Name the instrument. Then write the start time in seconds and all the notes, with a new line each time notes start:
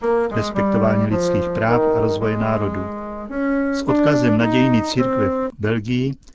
bassoon
0.01 A#3
0.30 G#3
0.53 G3
1.10 F3
1.66 D#3
2.19 G#3
3.28 C#4
3.87 D4
4.40 D#4
4.97 C4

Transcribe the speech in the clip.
respektování lidských práv a rozvoje národu. S odkazem na dějiny církve v Belgii